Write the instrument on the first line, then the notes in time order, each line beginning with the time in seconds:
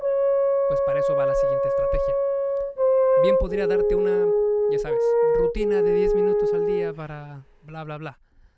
horn
0.00 C#5
2.76 C5
3.48 G#4
4.86 A#4
5.55 G#4